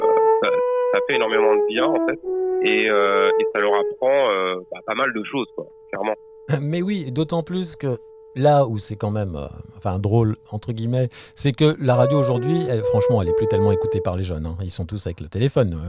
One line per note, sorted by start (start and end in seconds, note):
0.00 0.43 A4
0.43 1.09 B4
1.11 1.30 A4
1.30 1.74 G#4
1.75 2.19 E4
2.23 2.88 F#4
2.88 3.10 G#4
3.11 3.54 A4
3.54 3.97 G#4
3.97 11.91 A4
11.91 12.32 C#5
12.32 12.77 F#4
12.80 13.24 B4
13.24 14.12 A4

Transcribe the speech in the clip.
ça, ça, fait énormément de bien en fait, et, et ça leur apprend bah, pas mal de choses, quoi, clairement. Mais oui, d'autant plus que là où c'est quand même, euh, enfin drôle entre guillemets, c'est que la radio aujourd'hui, franchement, elle est plus tellement écoutée par les jeunes. Hein. Ils sont tous avec le téléphone.